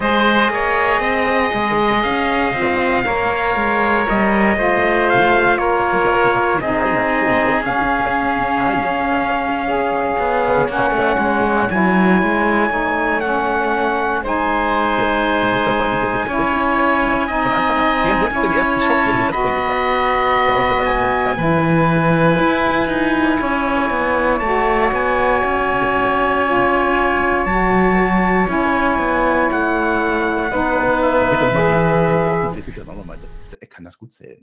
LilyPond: <<
  \new Staff \with { instrumentName = "trumpet" } { \time 4/4 \tempo 4 = 59 dis''2 f''2 | dis''4 f''8 cis''4 dis''4 f''8~ | f''2~ f''8 fis''4 gis''8~ | gis''4 fis''4 gis''2~ |
gis''2~ gis''8 a''8 b''4~ | b''8 gis''2.~ gis''8 | a''8 gis''2~ gis''8 a''4 | gis''4 fis''4. e''4. | }
  \new Staff \with { instrumentName = "oboe" } { \time 4/4 c''8 cis''8 dis''2 cis''4~ | cis''8 c''4 ais'4 gis'4.~ | gis'4. cis''2~ cis''8~ | cis''2 c''2 |
cis''4 dis''4 cis''4 dis''4~ | dis''4 b'2 cis''4~ | cis''1~ | cis''2 b'2 | }
  \new Staff \with { instrumentName = "saxophone" } { \time 4/4 gis'2~ gis'8 f'8 ais'4~ | ais'8 f'2 dis'4 cis'8~ | cis'4. gis'4 cis'4 e'8~ | e'8 dis'8 cis'4 dis'2 |
e'4 dis'4 e'4 fis'4~ | fis'4 e'2. | fis'2 f'4 fis'4 | e'2 dis'4 gis'4 | }
  \new Staff \with { instrumentName = "cello" } { \time 4/4 gis8 ais8 c'8 gis8 cis'8 c'8 ais8 gis8 | g8 a4 ais4 c'4 cis'8~ | cis'2 b8 ais16 a16 gis8 fis8 | gis8 a4. gis2 |
cis'4 c'4 cis'4 b4~ | b4 e4 e'8 dis'8 cis'8 b8 | a8 b8 cis'2 fis4 | cis'8 b8 a4 b4 e4 | }
>>